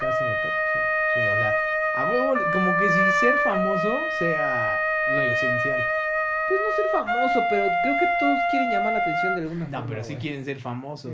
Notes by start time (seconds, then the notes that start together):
0.00 D#5
2.34 D5
3.52 D#5
7.06 F5